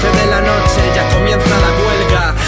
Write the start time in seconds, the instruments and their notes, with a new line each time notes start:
0.00 tuba A#3, trombone F#4, horn C#5, trumpet C#5
0.74 tuba B3, trumpet D#5
1.13 horn B4
1.45 tuba F#3, trombone E4, trumpet C#5
1.86 horn A#4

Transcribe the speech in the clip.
12 de la noche ya comienza la huelga.